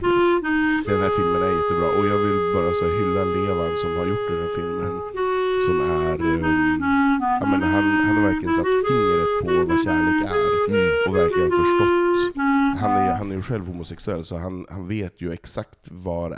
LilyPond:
\new Staff \with { instrumentName = "clarinet" } { \time 4/4 \tempo 4 = 146 f'4 dis'4 gis'2~ | gis'1~ | gis'1~ | gis'8 fis'2~ fis'8 e'8 dis'8~ |
dis'8 cis'4 b8 cis'8 dis'4.~ | dis'8 e'8 fis'8 gis'4. fis'8 e'8 | dis'4 gis'4 ais'4 gis'8 fis'8 | f'2 cis'4 b4 | }